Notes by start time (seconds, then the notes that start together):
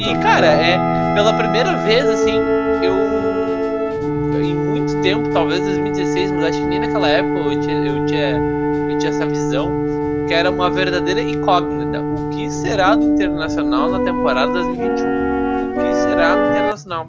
0.00 B3 G#4 E5
0.07 E3
1.98 A3 C#4 A4
3.94 D3 D4 F#5
12.82 D4
13.75 B3 B4
14.76 A#3 C#4 F#4
15.73 B3 D4 D5
16.27 G#4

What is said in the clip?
E, cara, qual... é pela primeira vez, assim, eu. Em muito tempo, talvez 2016, mas acho que nem naquela época eu tinha, eu tinha, eu tinha essa visão que era uma verdadeira incógnita. O que será do Internacional na temporada 2021? O que será do Internacional?